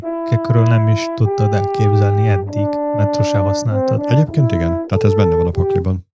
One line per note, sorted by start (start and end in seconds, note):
0.02 1.24 E4
1.24 2.46 G4
2.47 3.69 D4
3.69 3.96 C4
3.96 4.27 D4
4.28 4.89 E4
4.91 5.52 A4
5.53 5.84 G4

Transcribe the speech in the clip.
amelyekről nem is tudtad elképzelni eddig, mert sose használtad. Egyébként igen, tehát ez benne van a pakliban.